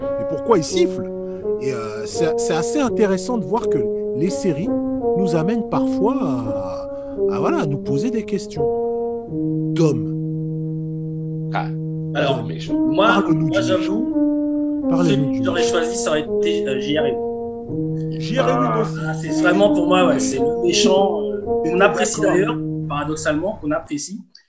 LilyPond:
\new Staff \with { instrumentName = "tuba" } { \time 4/4 \tempo 4 = 84 cis'4 fis4 gis4 ais4 | fis4 gis4 cis'8 c'8 ais4 | c'4 cis'4 g4 gis4 | ais4 dis2.~ |
dis4.~ dis16 dis'2 d'16~ | d'8. c'4 ais4 gis4 ais16~ | ais8. dis2~ dis16 dis'8 d'8 | c'8 ais8 gis4 ais4 dis4 | }